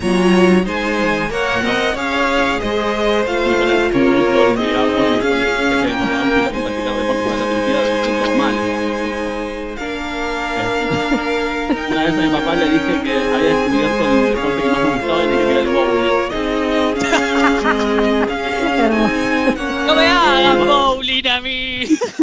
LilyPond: <<
  \new Staff \with { instrumentName = "violin" } { \time 4/4 \tempo 4 = 92 ais''4 gis''4 fis''4 f''4 | dis''4 f''4 cis''4 dis''4 | f''4 g''4 gis''2~ | gis''2. f''4~ |
f''2 g''2 | gis''2 f''2 | cis''4 dis''4 f''4 dis''4 | f''4 gis''4 fis''4 f''4 | }
  \new Staff \with { instrumentName = "violin" } { \time 4/4 cis''4 c''4 cis''8 dis''8 cis''4 | c''2 ais'4 gis'4~ | gis'4 ais'4 c''2~ | c''2. ais'4~ |
ais'1 | gis'4 c''4 cis''4 c''4 | ais'4 gis'2.~ | gis'2 cis''4 c''4 | }
  \new Staff \with { instrumentName = "viola" } { \time 4/4 f'4 dis'4 ais'4 gis'4~ | gis'4 f'2 dis'4 | cis'2 dis'2~ | dis'2. d'4~ |
d'2 dis'2~ | dis'4 gis'2 f'4~ | f'4 dis'4 cis'4 c'4 | cis'4 dis'4 cis'4 f'4 | }
  \new Staff \with { instrumentName = "cello" } { \time 4/4 fis4 gis4 ais8 c'8 cis'4 | gis4 a4 ais4 c'4 | cis'4 ais4 gis2~ | gis2. ais4~ |
ais2 dis'4 cis'4 | c'4 gis4 cis'4 a4 | ais4 c'4 cis'4 gis4 | cis'4 c'4 ais4 gis4 | }
>>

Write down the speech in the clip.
No, no con, ni con el fútbol, ni ni con el deporte. Cuando Agustín lo hacen practicar deporte, se va a las Olimpiadas, que sale todo mal, digamos, como... Eh, una vez a mi papá le dije que había descubierto el deporte que más me gustaba y le dije que era el bowling. Hermoso. No me hagan bowling a mí.